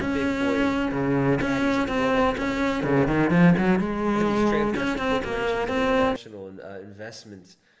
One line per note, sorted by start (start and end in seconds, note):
0.00 0.91 C#4
0.91 1.39 C#3
1.41 1.87 C#4
1.87 2.35 C4
2.37 2.83 C#4
2.83 3.06 C#3
3.06 3.30 D#3
3.30 3.54 F3
3.57 3.79 F#3
3.79 4.74 G#3
4.76 4.97 C#4
4.97 5.21 C4
5.24 5.67 A#3
5.67 6.15 C4